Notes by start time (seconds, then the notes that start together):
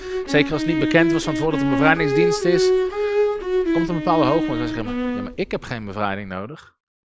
0.00 F#4
0.26 C#4
0.53 D#4
0.97 E4
1.24 D#4
1.49 C#4
1.95 G#4
2.41 F#4
2.91 G#4
3.41 F#4
3.65 E4
3.88 D#4
4.84 B3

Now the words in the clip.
Zeker als het niet bekend was van het woord dat een bevrijdingsdienst is. Komt een bepaalde hoogmoed en zeggen, ja, maar ik heb geen bevrijding nodig.